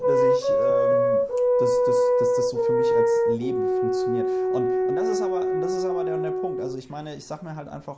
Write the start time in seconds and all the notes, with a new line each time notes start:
0.00 B4
0.41 C#5
1.29 B4
2.54 A#4
3.40 F#4